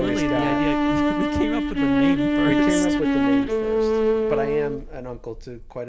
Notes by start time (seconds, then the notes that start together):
0.00 D4
1.75 C#4
2.17 D4
3.02 C#4
3.47 A3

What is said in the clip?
always really, got, the idea we came up with the name first. we came up with the name first but i am an uncle to quite